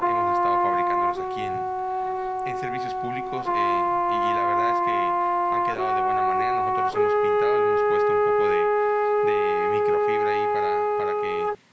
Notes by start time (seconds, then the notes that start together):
0.00 F4
1.15 F#4
3.45 F4
5.77 F#4
6.94 G#4